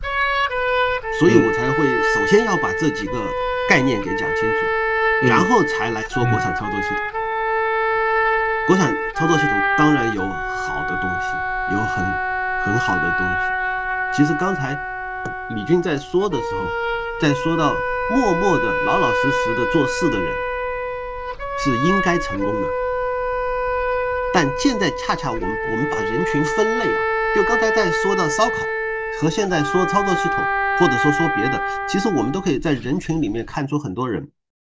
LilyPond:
\new Staff \with { instrumentName = "oboe" } { \time 4/4 \tempo 4 = 59 cis''8 b'8 a'2 b'4 | a'2 fis'8 gis'8 a'4~ | a'4 g'4 fis'2~ | fis'1 |
ais'4 b'2.~ | b'4 cis''4 b'2~ | b'4 a'2.~ | a'4 g'2. | }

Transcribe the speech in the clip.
所以我才会首先要把这几个概念给讲清楚，然后才来说国产操作系统。国产操作系统当然有好的东西，有很很好的东西。其实刚才李军在说的时候，在说到默默的、老老实实的做事的人。是应该成功的，但现在恰恰我们我们把人群分类啊，就刚才在说的烧烤和现在说操作系统，或者说说别的，其实我们都可以在人群里面看出很多人，